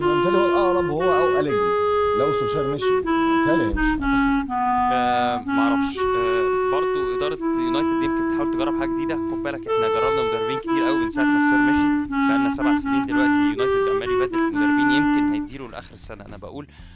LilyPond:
\new Staff \with { instrumentName = "clarinet" } { \time 4/4 \tempo 4 = 124 f'2 fis'4 gis'4~ | gis'4.~ gis'16 fis'8 e'4. dis'16~ | dis'16 cis'4 b2 cis'8.~ | cis'16 fis'2. e'8.~ |
e'1 | a'2 e'4 d'4~ | d'4 cis'4 d'8 cis'8 d'4 | g'4 fis'8 e'8 d'2 | }